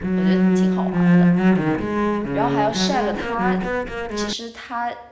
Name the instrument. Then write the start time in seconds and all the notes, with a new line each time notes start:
cello
0.02 F#3
0.92 F3
1.38 F#3
1.56 D#3
1.79 G#3
2.25 C#3
2.74 F#3
2.92 G#3
3.20 A#3
3.38 F#3
3.64 B3
3.87 A#3
4.10 G#3